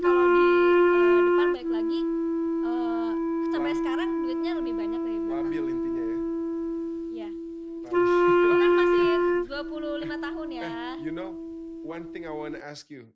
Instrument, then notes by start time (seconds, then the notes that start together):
clarinet
0.00 F4
1.56 E4
7.91 F4
9.45 E4